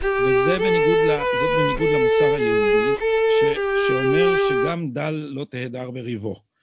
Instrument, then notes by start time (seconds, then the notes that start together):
violin
0.02 G4
0.58 A4
1.17 B4
1.79 A4
2.38 G#4
2.99 A4
3.55 G4